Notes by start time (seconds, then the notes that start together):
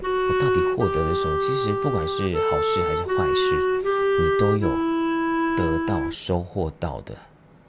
0.01 F#4
0.77 G4
2.32 A4
3.06 F#4
3.83 G4
4.59 E4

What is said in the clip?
我到底获得了什么？其实不管是好事还是坏事，你都有得到收获到的，